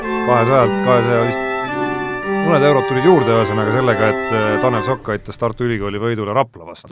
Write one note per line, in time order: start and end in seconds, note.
0.00 0.55 A3
0.00 0.56 F#4
0.00 0.58 C5
0.00 0.56 A5
0.56 1.14 G3
0.56 1.66 G4
0.56 1.13 B4
0.56 1.12 A#5
1.12 1.66 C4
1.12 1.67 E5
1.12 2.21 A5
1.66 2.21 D4
1.66 2.22 F#4
1.66 3.32 D5
2.21 2.77 G3
2.21 4.42 G4
2.21 3.87 A#5
2.77 3.04 G4
3.07 3.35 F4
3.33 3.60 E4
3.33 3.60 C5
3.60 3.88 D4
3.60 3.88 A#4
3.88 4.42 C4
3.88 4.41 E5
3.88 4.98 A5
4.41 4.97 D4
4.41 4.97 F#4
4.41 4.69 D5
4.73 5.01 C5